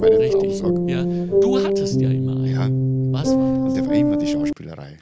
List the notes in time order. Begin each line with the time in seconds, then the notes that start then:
0.00 A3
0.28 G3
0.63 F3
1.30 G3
1.91 C3
3.23 C4
3.87 D4